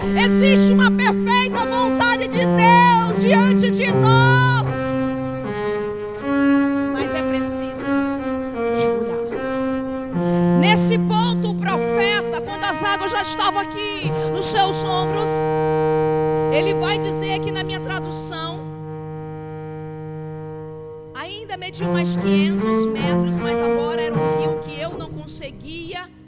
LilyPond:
\new Staff \with { instrumentName = "double bass" } { \time 4/4 \tempo 4 = 77 g2 c'4 f4 | g4 c4 c'4 gis4 | cis'4 c'4 cis'8 c'8 ais4 | c'4 f2 ais4 |
dis'2 dis2~ | dis1~ | dis1 | f8 g8 a8 f8 ais4 dis4 | }